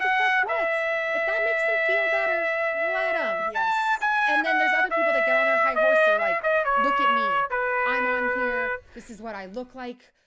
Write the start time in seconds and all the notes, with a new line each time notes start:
0.00 F#5
0.48 E5
3.54 A5
4.00 G#5
4.44 F#5
4.90 E5
5.75 D#5
6.18 E5
6.43 D#5
6.64 C#5
7.50 B4